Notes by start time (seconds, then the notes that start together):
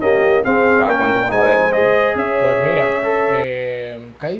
0.00 A#3 C#4 G4 D#5
0.44 C4 G#4 F5
0.85 A#3 C#4 A#4 G5
1.28 G#3 D#4 C5 G#5
1.72 G#4 D#5
2.15 C#4 C#5 E5
3.03 A4